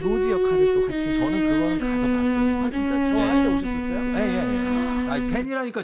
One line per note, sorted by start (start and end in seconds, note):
0.00 0.89 F#4
0.89 1.79 D#4
1.79 2.70 B3
2.72 3.63 C#4
3.63 5.45 B3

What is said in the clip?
로지 역할을 또 같이 했어요. 저는 그거는 가서 봤어요. 아 진짜 저 예. 할때 오셨었어요? 예, 예, 예. 아, 팬이라니까